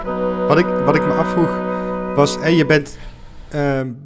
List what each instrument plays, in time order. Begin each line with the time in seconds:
0.00 bassoon B2, clarinet F#3, oboe D#4, flute B4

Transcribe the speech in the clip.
Wat ik, wat ik me afvroeg was, hey, je bent uh,